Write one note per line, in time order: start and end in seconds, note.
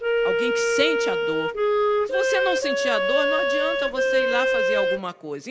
0.00 1.54 A#4
1.54 2.07 G#4
2.09 2.61 C5
2.61 3.93 C#5
3.94 4.99 C5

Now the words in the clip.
alguém que sente a dor, se você não sentir a dor, não adianta você ir lá fazer alguma coisa.